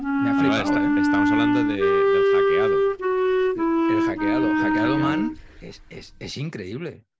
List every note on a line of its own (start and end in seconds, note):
0.00 0.59 C#4
0.63 1.77 D4
1.77 2.95 G4
2.99 3.55 F#4
3.55 4.13 E4
4.14 5.32 D#4